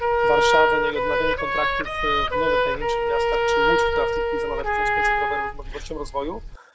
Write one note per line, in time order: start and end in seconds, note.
0.00 0.92 A#4
0.94 1.37 B4
1.37 1.83 C#5
1.85 2.30 D#5
2.30 2.77 B4
2.80 4.64 A#4
4.64 5.56 G#4